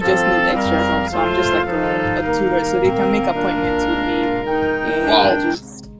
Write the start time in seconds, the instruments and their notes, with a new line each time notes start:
0.00 bassoon F3, clarinet C4, oboe A4, flute F5
0.53 bassoon G3, oboe A#4
1.12 bassoon A3, clarinet F4, oboe C5
1.64 bassoon F3, clarinet D#4, oboe A4
2.22 bassoon A#3, oboe A#4
2.81 clarinet C4
3.33 bassoon A#2, clarinet D4
4.44 bassoon D#3, clarinet D#4, flute G5
5.00 clarinet D4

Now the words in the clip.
just need extra help so i'm just like a, a tutor so they can make appointments with me and Wow. i just